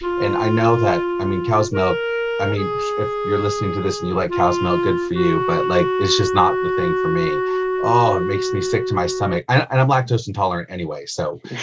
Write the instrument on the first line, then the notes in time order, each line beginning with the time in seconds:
clarinet
0.01 F4
1.72 A#4
2.56 G#4
4.28 F4
5.11 F#4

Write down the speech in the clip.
and i know that i mean cow's milk i mean if you're listening to this and you like cow's milk good for you but like it's just not the thing for me oh it makes me sick to my stomach and, and i'm lactose intolerant anyway so